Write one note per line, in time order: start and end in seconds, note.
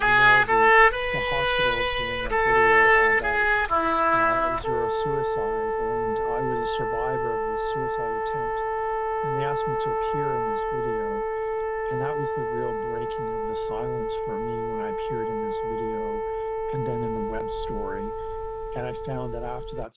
0.00 0.46 G#4
0.47 0.91 A4
0.91 2.30 B4
2.30 3.22 A4
3.22 3.68 G#4
3.68 4.61 E4
4.63 19.85 A4